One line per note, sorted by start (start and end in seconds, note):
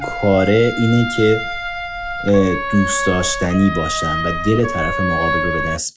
0.00 2.31 F5
2.32 3.48 C#5
3.49 4.62 D#5
4.62 5.77 C#5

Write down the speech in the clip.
کاره اینه که دوست داشتنی باشن و دل طرف مقابل رو به دست